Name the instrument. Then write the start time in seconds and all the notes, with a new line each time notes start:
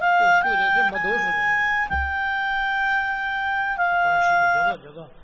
clarinet
0.00 F5
0.42 G5
0.93 G#5
1.88 G5
3.77 F5